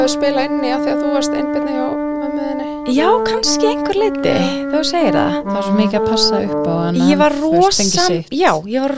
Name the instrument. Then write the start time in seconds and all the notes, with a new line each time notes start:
bassoon
0.00 D4
2.95 A3
3.42 D4
3.95 C#4
4.98 D4
5.43 G3
5.92 A3
6.43 D3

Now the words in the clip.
að spila inni að því að þú varst einbyrni hjá mömmuðinni? Já, kannski einhver leiti, þú segir það. það var svo mikið að passa upp á hann Ég var rosa, já, ég var